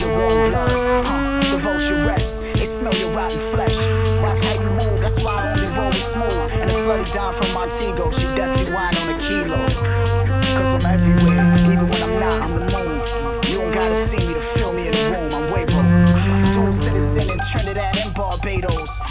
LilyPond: \new Staff \with { instrumentName = "cello" } { \time 4/4 \tempo 4 = 111 a4 b4 cis'4 d'4 | a1~ | a2 d'8 c'8 ais4 | a4 ais2 c'4 |
f'8 e'8 d'8 c'8 ais4 c'4 | f2 a4 ais4~ | ais4 a4 ais4. a8 | ais4 f4 g4 d4 | }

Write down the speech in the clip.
your warm blood, huh? The vulture rest. They smell your rotten flesh. Watch how you move, that's why I only roll with smooth. And a slutty down from Montego, she dirty wine on a kilo. Cause I'm everywhere, even when I'm not, I'm the moon. You don't gotta see me to feel me in the room, I'm Wavo. Dual citizen in Trinidad and Barbados.